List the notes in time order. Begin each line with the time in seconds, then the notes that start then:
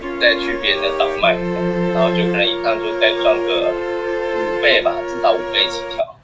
0.00 A#3 C#4 F4 C#5
0.63 D#4 G4
1.22 F3 F4 A4 C5
2.40 A#3 A#4 C#5
3.60 F4 A4 C5
4.80 A#3 A#4 C#5